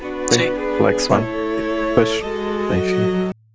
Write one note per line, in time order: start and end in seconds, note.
0.00 1.11 B3
0.00 1.08 D4
0.00 0.55 F#4
0.00 1.10 B4
0.55 1.11 G#4
1.08 2.22 A3
1.08 2.19 E4
1.08 3.32 A4
1.08 2.20 C#5
2.20 2.77 G#3
2.20 3.32 F#4
2.20 3.31 D#5
2.77 3.32 F#3